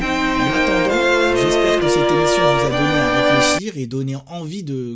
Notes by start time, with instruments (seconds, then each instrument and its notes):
0.00 cello C4, viola D#4, violin C5 G5
0.48 cello A#3
0.89 cello A3, viola F4, violin F5
1.35 violin D#5
1.80 cello A#3, violin A#4 D5
2.68 cello B3, viola D4, violin D5 G5